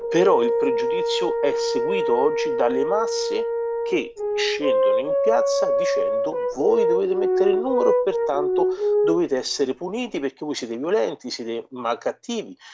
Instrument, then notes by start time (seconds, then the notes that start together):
horn
0.00 A#4
4.16 G#4
4.60 C5
5.04 C#5
6.32 B4
6.59 A#4
7.03 F#4
7.65 B4
8.10 A#4
8.34 F#4
8.77 G#4